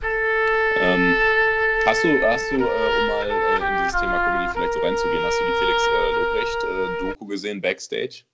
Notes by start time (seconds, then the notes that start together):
0.02 A4
2.59 A#4
3.28 A4
3.60 G4
3.92 F4
4.54 A#4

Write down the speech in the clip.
Ähm, Hast du, hast du äh, um mal äh, in dieses Thema Comedy vielleicht so reinzugehen, hast du die Felix äh, Lobrecht-Doku äh, gesehen, Backstage?